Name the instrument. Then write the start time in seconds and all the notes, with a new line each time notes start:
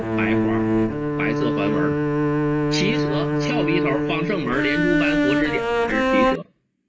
cello
0.00 A2
0.89 D3
4.55 D4
5.44 A#3
5.90 C4